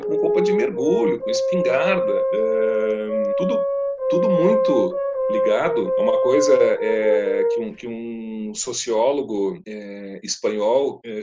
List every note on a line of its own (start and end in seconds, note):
0.00 0.70 G#4
0.73 1.19 A#4
1.20 3.06 C5
3.06 3.97 C#5
3.97 4.90 C5
4.90 5.13 C#5
5.13 5.60 C5
5.62 5.84 A#4
5.84 6.76 C5
6.76 6.99 A#4
7.00 7.22 A4
7.22 7.69 A#4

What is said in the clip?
Com roupa de mergulho, com espingarda, uh, tudo, tudo muito ligado a uma coisa é, que, um, que um sociólogo é, espanhol é,